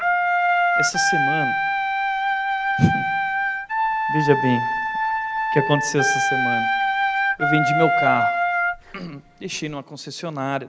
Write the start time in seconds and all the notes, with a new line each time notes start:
0.00 F5
0.93 G5
3.68 A5
5.97 G5
7.40 F5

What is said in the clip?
Essa semana, veja bem o que aconteceu essa semana. Eu vendi meu carro, deixei numa concessionária.